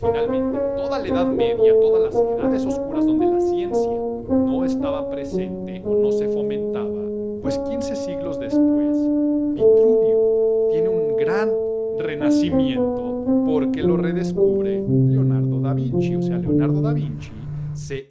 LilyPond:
\new Staff \with { instrumentName = "tuba" } { \time 4/4 \tempo 4 = 113 ais8 c'8 cis'4 c'8 ais8 a4 | ais8 c'8 cis'8 dis'8 f'4 ais4 | c'4 cis'4 fis4 gis4~ | gis2 cis'2 |
d'2 a2~ | a2. d'8 c'8 | b4 c'4 f4 g4 | c2 f4 d4 | }